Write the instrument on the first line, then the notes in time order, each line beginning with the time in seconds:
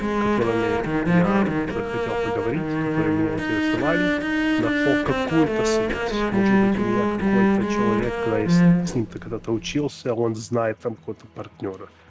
cello
0.00 G#3
0.42 A#3
0.85 D#3
1.06 F3
1.24 G3
1.47 D#3
1.70 A#3
2.54 D#3
3.38 D#4
3.81 D4
4.21 D#4
4.63 D4
5.09 C4
5.29 A#3
5.47 A3
5.93 A#3
6.11 G#3
6.32 G3
6.77 G#3
7.21 G3
7.61 G#3
8.03 A#3
8.45 F3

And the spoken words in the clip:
которыми я бы хотел поговорить, которые меня интересовали, нашел какую-то связь. Может быть, у меня какой-то человек, когда я с ним-то когда-то учился, он знает там какого-то партнера.